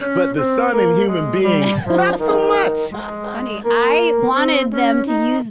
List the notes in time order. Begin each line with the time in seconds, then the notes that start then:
0.00 C#4
0.36 C4
0.72 A#3
1.07 G#3
1.42 G3
1.85 F3
2.18 D#3
2.90 G#3
3.63 A#3
4.32 C4
4.71 C#4
5.06 D#4